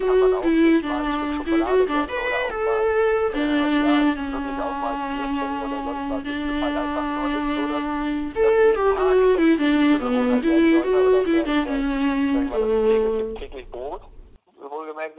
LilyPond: \new Staff \with { instrumentName = "viola" } { \time 4/4 \tempo 4 = 144 fis'4 e'4 d'4. e'8 | fis'8 d'8 b'4 a'2 | d'2 cis'2~ | cis'2. d'4~ |
d'1 | a'4 g'8 fis'4 e'8 d'4 | b4 e'4 fis'4 e'8 d'8 | cis'2 a2 | }